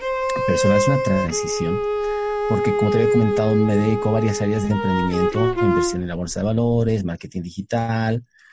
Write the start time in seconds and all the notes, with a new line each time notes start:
0.00 C5
1.30 G#4
4.69 A#4
5.11 G#4
5.34 F#4
5.56 F4